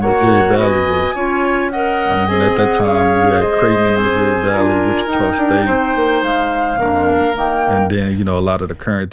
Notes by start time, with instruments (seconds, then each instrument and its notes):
0.00 bassoon A#3, clarinet F#4, oboe C#5, flute F#5
0.56 bassoon B3, oboe D#5, flute G#5
1.14 bassoon C#4, clarinet F4, oboe C#5
1.70 clarinet A#4, oboe D#5, flute F#5
2.26 bassoon C4, clarinet G#4, flute G#5
2.56 flute F#5
2.83 bassoon C#4, oboe C#5, flute F5
3.39 bassoon G#3, oboe C5, flute D#5
3.95 bassoon C4, flute G#5
4.52 bassoon D4, clarinet F4, oboe A#4
5.06 bassoon D#4, clarinet D#4, flute G5
5.37 bassoon D4
5.65 bassoon C4, oboe C5
5.95 bassoon A#3
6.22 bassoon G#3, flute F5
6.77 bassoon A#3, clarinet D4, oboe A#4
7.33 bassoon D#3, clarinet A#3, flute G5